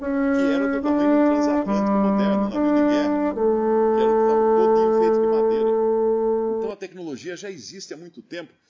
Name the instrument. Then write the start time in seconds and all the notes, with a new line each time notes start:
bassoon
0.00 C#4
0.82 D4
1.65 G3
2.52 D4
3.34 A3